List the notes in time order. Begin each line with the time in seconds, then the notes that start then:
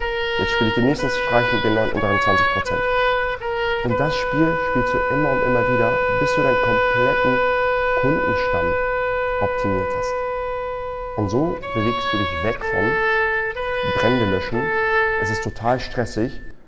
0.00 A#4
0.98 B4
1.95 C#5
2.65 B4
3.40 A#4
3.89 B4
11.61 C#5
12.60 A4
13.55 B4
14.52 A4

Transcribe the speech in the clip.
jetzt spiele ich den nächsten Streich mit den neuen unteren 20%. Und das Spiel spielst du immer und immer wieder, bis du deinen kompletten Kundenstamm optimiert hast. Und so bewegst du dich weg von Brände löschen. Es ist total stressig.